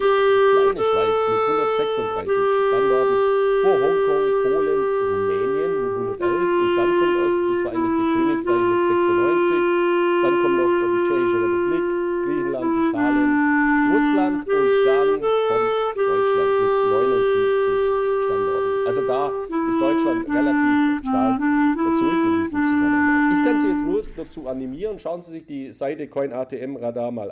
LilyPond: \new Staff \with { instrumentName = "clarinet" } { \time 4/4 \tempo 4 = 80 g'4 a'2 g'4~ | g'1~ | g'16 f'2 e'4 f'8.~ | f'1~ |
f'8. e'8 d'2 g'8.~ | g'16 a'4 g'2~ g'8.~ | g'2 e'4 d'4 | c'8 d'8 e'4 d'2 | }